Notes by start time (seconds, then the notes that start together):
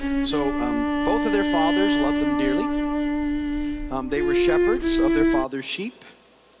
0.00 C#4
0.30 D4
4.16 F4
4.82 E4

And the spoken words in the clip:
So, um, both of their fathers loved them dearly. Um, they were shepherds of their father's sheep.